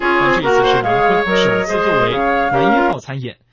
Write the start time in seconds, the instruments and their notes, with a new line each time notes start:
0.00 bassoon C#4, clarinet F4, oboe G#4, flute C#5
0.23 bassoon C4
0.42 bassoon A#3, clarinet F#4, oboe A#4, flute F#5
0.62 oboe C5
0.81 bassoon G#3, clarinet G#4, oboe C#5, flute F5
1.25 bassoon F#3, clarinet A#4, flute D#5
1.66 bassoon G#3, clarinet G#4, oboe C5
2.08 bassoon C#3, oboe C#5, flute F5
2.51 bassoon C#4, clarinet G4, oboe A#4
2.74 clarinet F4